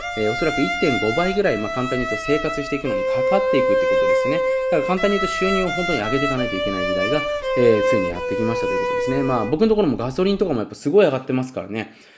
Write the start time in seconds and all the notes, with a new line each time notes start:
0.00 F5
1.44 E5
2.85 C5
4.96 E5
5.66 F5
6.02 E5
6.36 D5
7.41 C5
8.14 B4